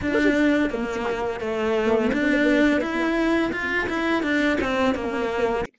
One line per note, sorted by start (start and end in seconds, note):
0.01 0.70 D4
0.70 1.40 A#3
1.40 2.11 A3
2.12 2.80 D4
2.80 3.51 E4
3.52 3.87 F4
3.88 4.22 E4
4.22 4.58 D4
4.60 4.94 C4
4.94 5.65 A#3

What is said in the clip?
тоже это математика, но мне более было интересно математику. Я намного более теоретик.